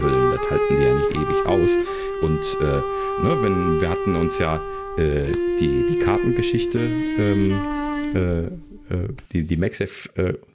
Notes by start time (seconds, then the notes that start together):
0.00 G4
0.36 G#4
1.14 G4
1.48 F4
1.85 G4
5.26 F4
6.75 D#4
7.49 D4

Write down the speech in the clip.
Hüllen. Das halten die ja nicht ewig aus. Und äh, ne, wenn wir hatten uns ja äh, die, die Kartengeschichte ähm, äh, äh, die, die MagSafe,